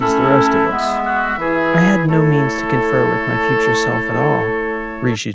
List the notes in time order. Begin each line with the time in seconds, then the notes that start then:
0.00 A3 C#4 E4 A4
0.68 G#3 B3 E5
1.04 F#4
1.37 E3 E4 G#4
2.07 A3 A4 C#5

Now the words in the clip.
as the rest of us. I had no means to confer with my future self at all. Rishi